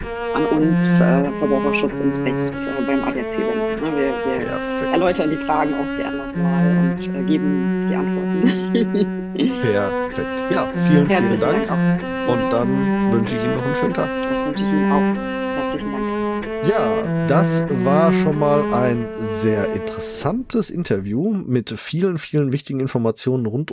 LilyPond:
\new Staff \with { instrumentName = "cello" } { \time 4/4 \tempo 4 = 95 ais4 f4 gis4 cis4 | cis'4 a4 ais4 c'4 | cis'2 f4 fis4~ | fis2. b4 |
c'4 f8 g8 a8 f8 c'4 | g4 a8 b8 c'4 g4 | c'4 gis4 a4 e4 | fis4 gis4 a2 | }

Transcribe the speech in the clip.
an uns äh, Verbraucherschutz und Recht äh, beim ADAC wenden. Ne? Wir, wir erläutern die Fragen auch gern nochmal und äh, geben die Antworten. Perfekt. Ja, vielen, Herzlichen vielen Dank. Dank und dann wünsche ich Ihnen noch einen schönen Tag. Das wünsche ich Ihnen auch. Herzlichen Dank. Ja, das war schon mal ein sehr interessantes Interview mit vielen, vielen wichtigen Informationen rund